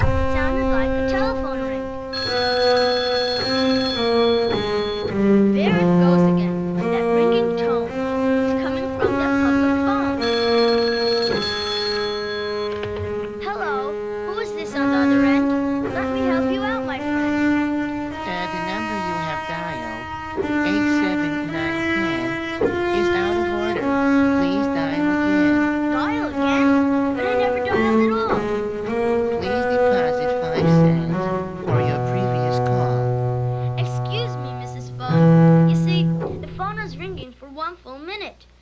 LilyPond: \new Staff \with { instrumentName = "double bass" } { \time 4/4 \tempo 4 = 53 c'2 b4 c'8 ais8 | gis8 g8 f4 ais4 c'4 | cis'4 ais4 gis2~ | gis4 cis'4 c'4 d'4 |
dis'2 d'4 e'4 | f'4 cis'4 d'4~ d'16 cis'8. | b8 a8 gis8 ais8 b4 e8 fis8 | b,2. e4 | }